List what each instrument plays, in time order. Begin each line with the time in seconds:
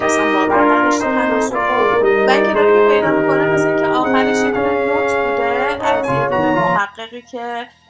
0.00 tuba D#4, trombone G4, horn A#4, trumpet D#5
0.49 tuba D4, trombone F4, trumpet A#4
1.00 tuba C4, trombone D#4, trumpet C5
1.27 horn A4
1.51 tuba A#3, trombone F4, horn A#4, trumpet D5
1.77 tuba G#3
1.91 tuba A#3
2.00 tuba G3, trombone D#4, trumpet D#5
2.30 trumpet D5
2.52 tuba G#3, horn G#4, trumpet C5
3.01 tuba D#3, horn G4, trumpet A#4
3.54 tuba D#4
4.01 tuba C4, horn G#4, trumpet F#5
4.52 trombone C#4, tuba C#4, trumpet F5
5.78 trombone D#4, horn C#5, trumpet F#5
6.03 tuba C#3, trombone F4, trumpet G#5
6.30 tuba D#3, trombone F#4, trumpet A#5
6.55 tuba F3, trombone F4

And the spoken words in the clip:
اصلا باور نداشته تناسخو و این کتابی که پیدا می‌کنه مثل اینکه آخرش یه دونه نوت بوده از یه دونه محققی که